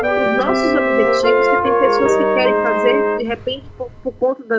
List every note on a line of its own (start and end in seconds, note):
0.00 0.20 B3
0.00 0.41 D5
0.00 0.43 G5
0.07 1.22 G4
0.24 0.44 G3
0.43 1.04 C4
0.43 1.62 C5
0.43 1.23 E5
1.04 1.22 A#3
1.22 1.62 A3
1.22 2.02 F4
1.22 1.63 F5
1.62 1.82 A#3
1.62 2.42 A#4
1.62 2.43 C#5
1.83 2.03 G#3
2.03 2.42 G3
2.03 3.24 D#4
2.42 3.22 G#3
2.42 3.23 G#4
2.42 3.23 C5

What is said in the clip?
os nossos objetivos, que tem pessoas que querem fazer de repente por, por conta da